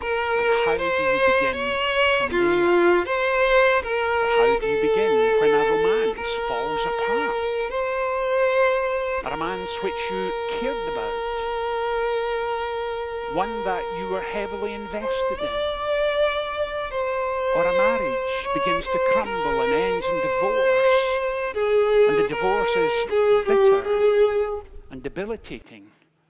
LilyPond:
\new Staff \with { instrumentName = "violin" } { \time 4/4 \tempo 4 = 78 ais'4 c''4 cis''4 f'4 | c''4 ais'4 a'2 | ais'2 c''2 | ais'1~ |
ais'2.~ ais'8 c''8 | d''2 c''2 | cis''8 c''8 ais'4 c''2 | gis'4 ais'4 gis'8 g'8 gis'4 | }